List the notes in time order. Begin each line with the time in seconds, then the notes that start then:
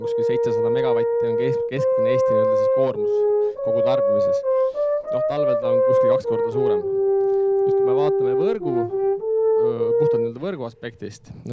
0.00 A#4
1.74 C5
2.93 G#4
3.55 C#5
4.42 C5
4.73 D5
5.04 D#5
5.35 D5
5.62 C5
6.24 A#4
6.52 G#4
6.81 G4
8.59 F4
8.89 G4
9.19 A4
9.76 A#4